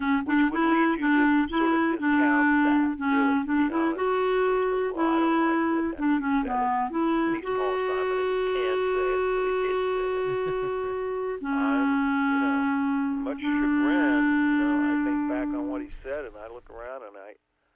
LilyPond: \new Staff \with { instrumentName = "clarinet" } { \time 4/4 \tempo 4 = 121 cis'8 d'8 e'4 d'4 e'4 | d'2 cis'4 d'8 e'8 | fis'2 e'2 | d'8 cis'8 b4 e'4 fis'4~ |
fis'1~ | fis'2. cis'4~ | cis'2. d'4~ | d'1 | }